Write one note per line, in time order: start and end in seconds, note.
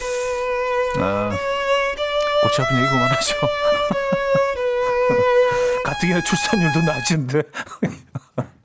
0.00 1.30 B4
1.30 1.95 C#5
1.97 2.59 D5
2.59 3.24 E5
3.26 3.91 D5
3.92 4.55 C#5
4.55 5.85 B4
5.85 7.16 G#5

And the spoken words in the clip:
아, 골치 아픈 얘기 그만하죠. 가뜩이나 출산율도 낮은데.